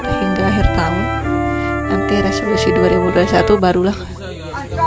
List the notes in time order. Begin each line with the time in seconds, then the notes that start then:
0.00 B3 D4 D5 G5
0.60 C#4 E4 E5
1.22 D4 F4 D5 F5
1.83 G4 E5
2.41 A3 A4
3.01 C#5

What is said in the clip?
hingga akhir tahun. Nanti resolusi 2021 barulah